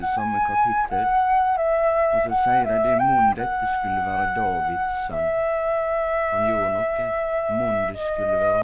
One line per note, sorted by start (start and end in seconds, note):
0.00 0.16 F#5
0.16 0.87 G#5
0.89 1.57 F#5
1.57 2.27 E5
2.28 2.64 F#5
2.64 2.98 E5
2.98 3.34 G5
3.37 5.10 F#5
5.10 7.93 E5
7.93 8.62 D#5